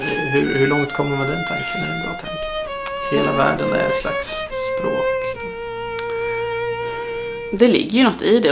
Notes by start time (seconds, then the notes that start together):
0.00 G#5
0.43 F#5
0.87 F5
2.23 D#5
2.66 C#5
3.57 C5
4.02 C#5
4.26 D#5
4.49 C5
5.34 A#4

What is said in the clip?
hur, hur långt kommer man med den tanken? Är det en bra tanke? Hela Ja, världen är ett slags språk. Det ligger ju något i det.